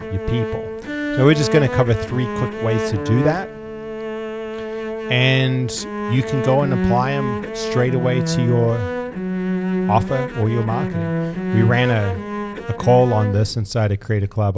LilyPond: \new Staff \with { instrumentName = "cello" } { \time 4/4 \tempo 4 = 143 a2 d'4 a4 | b8 a8 gis4 a4 d4 | a1~ | a4.~ a16 gis4 a4 fis16~ |
fis8. gis4 a4 e4~ e16~ | e8. b4 fis2~ fis16 | b8 ais8 gis8 fis8 e4 fis4 | b8 ais8 gis4 ais8 fis8 b4 | }